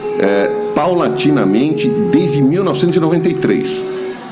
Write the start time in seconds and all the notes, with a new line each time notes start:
0.00 G#4
0.83 F#4
1.66 G#4
2.52 F#4